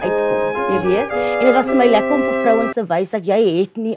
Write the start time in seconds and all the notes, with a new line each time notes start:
0.00 G#3 D#4 C5 G#5
0.54 C#4 F4 G#4
0.83 G4 A#4
1.08 B3 G#4 D5 F5
1.63 C4 G4 C5 E5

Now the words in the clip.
uitkom. Jy mm. weet? En dit was vir my lekker om vir vrouens te wys dat jy het nie